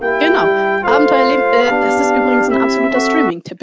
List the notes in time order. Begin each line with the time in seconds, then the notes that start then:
0.00 A#3 E4 G4 G5
0.42 G3
0.81 A3 F4 C5 F5
1.66 B3 D4 G4
2.49 C4 E4 E5
2.93 F#4 A4